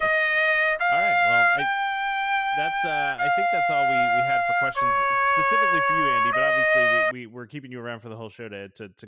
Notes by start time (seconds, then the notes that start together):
0.00 D#5
0.79 F5
1.58 G5
3.18 F5
4.74 C#5
6.32 D#5